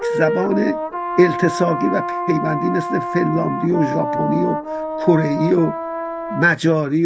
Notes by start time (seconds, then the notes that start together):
0.00 A#4
0.49 D#4
0.91 F4
3.72 D4
4.63 D#4
5.54 E4